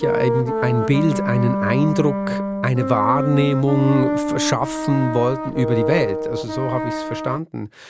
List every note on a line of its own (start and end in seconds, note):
0.00 0.44 A#3
0.44 0.90 A3
0.91 2.73 G3
2.73 3.64 C4
3.64 4.57 D4
4.60 5.52 D#4
5.52 6.44 D#3
6.46 7.38 D#4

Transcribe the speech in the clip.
ja eben ein Bild, einen Eindruck, eine Wahrnehmung verschaffen wollten über die Welt. Also so habe ich es verstanden.